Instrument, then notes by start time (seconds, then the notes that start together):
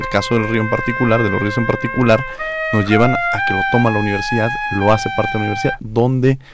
trumpet
0.00 C5
2.38 D#5
2.90 F5
3.37 G5
3.84 G#5
4.80 G5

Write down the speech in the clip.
el caso del río en particular, de los ríos en particular, nos llevan a que lo toma la universidad, lo hace parte de la universidad, dónde